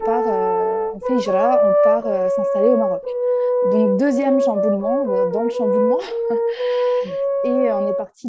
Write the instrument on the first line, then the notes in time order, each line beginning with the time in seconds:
horn
0.00 A4
1.01 B4
1.25 C#5
1.50 D5
2.01 C#5
3.03 B4
4.05 C#5
4.54 D5
4.79 C#5
5.05 B4
5.30 A#4
5.52 B4
6.07 A#4
6.56 B4
7.05 C#5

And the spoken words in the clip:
part, euh, on fait Ijra, on part euh, s'installer au Maroc. Donc, deuxième chamboulement, dans le chamboulement. Et on est parti